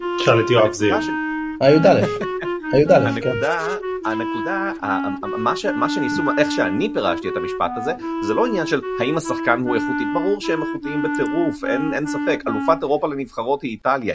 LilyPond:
\new Staff \with { instrumentName = "clarinet" } { \time 4/4 \tempo 4 = 150 f'2 dis'2 | cis'4 gis'8 fis'8 f'8 dis'8 cis'4 | ais'4 gis'8 fis'8 e'2 | cis'4 fis'4 d'2~ |
d'4. e'8 fis'4 b4 | e'2 fis'4 e'4 | d'2 e'4 d'4~ | d'4 cis'4 d'4 cis'4 | }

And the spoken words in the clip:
תשאל את יואב זיו. הי"א, הי"א, כן. הנקודה, מה, ש, מה שניסו, איך שאני פירשתי את המשפט הזה, זה לא עניין של האם השחקן הוא איכותי, ברור שהם איכותיים בטירוף, אין, אין ספק, אלופת אירופה לנבחרות היא איטליה,